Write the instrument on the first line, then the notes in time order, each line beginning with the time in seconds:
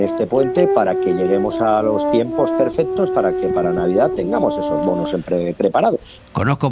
horn
0.00 E4
0.31 F#4
0.55 G4
0.79 F#4
1.49 E4
1.78 D4
2.23 E4
2.73 F#4
4.20 D4